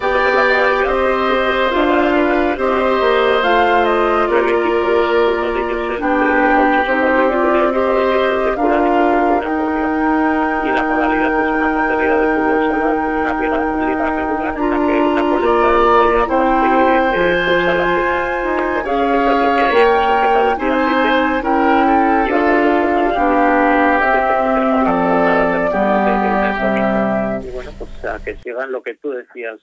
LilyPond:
<<
  \new Staff \with { instrumentName = "flute" } { \time 4/4 \tempo 4 = 70 g''4 dis''4 f''4 dis''4 | f''8 dis''8 d''2 g''4 | c''8 d''8 dis''4 f''4 g''4~ | g''1~ |
g''4 ais''2 g''4 | gis''2 f''4 g''4 | gis''4 g''4 f''2 | e''4 d''2 e''4 | }
  \new Staff \with { instrumentName = "oboe" } { \time 4/4 d''4 c''4. b'8 c''4~ | c''4 ais'2 g'4~ | g'4 c''4 ais'2~ | ais'1~ |
ais'2 d''4 c''4~ | c''2 cis''2 | c''4 ais'8 a'4. g'4~ | g'4 a'4 g'2 | }
  \new Staff \with { instrumentName = "clarinet" } { \time 4/4 g'2 f'4 g'4 | f'2. d'4 | dis'8 f'8 g'4 f'4 dis'4~ | dis'1~ |
dis'4 f'2 e'4 | f'2 gis'4 ais'4 | dis'4 e'4 f'4 d'4 | c'2 b4 g4 | }
  \new Staff \with { instrumentName = "bassoon" } { \time 4/4 b4 c'4 d'4 c'8 ais8 | a4 ais2 b4 | c'2 d'4 dis'4~ | dis'4 dis2. |
dis'4 d'4 ais4 c'4 | f4 f'8 dis'8 cis'4 ais4 | c'4 cis'4 d'4 b4 | c'4 f4 g4 c4 | }
>>